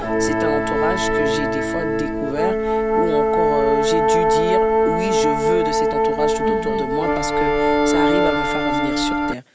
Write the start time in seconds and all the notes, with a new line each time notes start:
0.00 A2 C#4 E4 A4
2.32 A3 A4 E5
7.01 D3 D4 F5